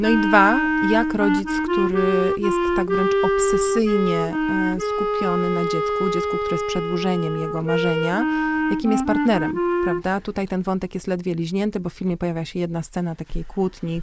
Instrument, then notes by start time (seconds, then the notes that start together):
clarinet
0.00 D#4
1.17 D4
1.43 D#4
1.66 F4
1.92 G4
2.40 F4
2.86 G4
3.82 G#4
4.28 D#4
4.76 G#4
7.64 A#4
8.12 D#4
8.81 C4
9.04 D4
9.29 D#4
9.52 F4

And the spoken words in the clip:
No i dwa, jak rodzic, który jest tak wręcz obsesyjnie e, skupiony na dziecku, dziecku, które jest przedłużeniem jego marzenia, jakim jest partnerem prawda? Tutaj ten wątek jest ledwie liźnięty, bo w filmie pojawia się jedna scena takiej kłótni,